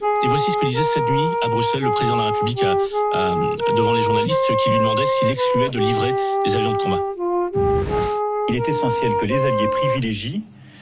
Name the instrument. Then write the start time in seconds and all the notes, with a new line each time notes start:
saxophone
0.00 G#4
0.73 A#4
1.79 G#4
2.53 G4
2.89 G#4
3.57 A#4
4.27 C5
5.34 B4
5.72 G4
7.14 F4
7.50 G4
7.84 G#4
8.55 A#4
9.28 C5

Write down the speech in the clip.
Et voici ce que disait cette nuit à Bruxelles le président de la République devant les journalistes qui lui demandaient s'il excluait de livrer des avions de combat. Il est essentiel que les alliés privilégient